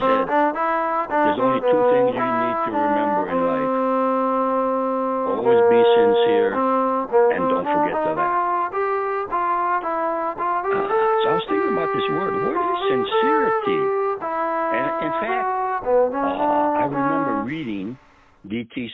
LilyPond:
\new Staff \with { instrumentName = "trombone" } { \time 4/4 \tempo 4 = 110 c'8 d'8 e'4 d'8 c'8 b4 | e'4 d'4 c'2~ | c'2 ais2 | c'4 ais8 c'8 d'8 dis'8 f'4 |
g'4 f'4 e'4 f'8 g'8 | a'4 g'2 f'8 g'8 | a'4 g'4 e'2 | fis'4 b8 cis'8 d'4 cis'4 | }